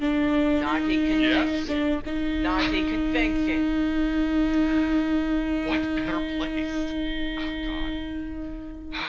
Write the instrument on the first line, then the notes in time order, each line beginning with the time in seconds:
viola
0.00 D4
0.65 D#4
1.67 D4
2.05 D#4